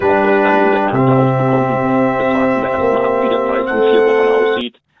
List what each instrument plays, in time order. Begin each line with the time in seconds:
0.00 tuba G3, trombone D4, horn G4, trumpet B4
0.92 tuba C3, trombone C4, trumpet E5
1.82 tuba C4
2.78 tuba A#3
3.66 tuba A3, horn A4, trumpet F#5